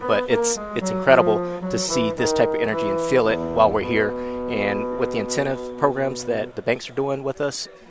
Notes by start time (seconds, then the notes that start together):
0.00 B3
0.29 A#3
0.55 G#3
0.80 F#3
1.07 F3
1.61 F#3
1.87 E3
2.16 D#3
2.69 E3
3.24 E2
3.80 B2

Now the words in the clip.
so. But it's it's incredible to see this type of energy and feel it while we're here, and with the incentive programs that the banks are doing with us.